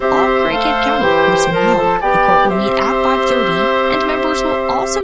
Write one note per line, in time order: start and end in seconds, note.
0.00 0.49 C4
0.00 0.50 G4
0.00 1.99 C5
0.00 0.51 E5
0.49 0.97 A3
0.49 1.01 A4
0.49 1.02 F5
0.97 1.48 E3
0.97 1.50 G4
0.97 1.52 G5
1.50 2.01 F3
1.50 1.75 A#4
1.50 2.01 A5
1.76 2.02 A4
2.00 2.52 B3
2.00 5.01 G4
2.00 2.49 D5
2.00 2.49 G5
2.49 5.01 C4
2.49 5.01 C5
2.49 5.01 E5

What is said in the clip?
all Craighead County personnel. The court will meet at 5:30 and members will also